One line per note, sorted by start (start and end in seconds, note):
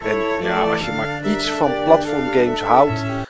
0.00 0.38 A3
0.00 0.38 E4
0.00 1.21 A4
0.00 0.42 C#5
0.38 0.58 F3
0.38 0.79 A3
0.38 0.81 D5
0.61 0.81 E3
0.81 1.23 D3
0.81 2.86 D4
0.81 1.21 F5
1.22 1.43 G3
1.22 1.42 A#4
1.22 1.62 E5
1.43 1.64 A3
1.43 1.64 A4
1.62 2.05 A#3
1.62 2.03 G4
1.62 2.03 D5
2.03 2.23 A3
2.03 3.05 A4
2.03 2.45 F5
2.23 2.42 G3
2.42 2.83 A3
2.42 3.25 E5
2.86 3.25 A2
2.86 3.25 C#4
3.07 3.25 G4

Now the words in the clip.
En ja, als je maar iets van platformgames houdt,